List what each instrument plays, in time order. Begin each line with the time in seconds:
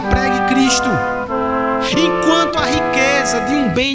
0.00 bassoon G3, clarinet B3, flute G4, oboe G4
0.63 bassoon G#3, oboe F4, flute B4
1.26 bassoon A3, clarinet C4, oboe E4, flute C5
1.89 bassoon F3, clarinet F4, oboe A4, flute D5
2.52 bassoon E3, clarinet B3, oboe G#4, flute E5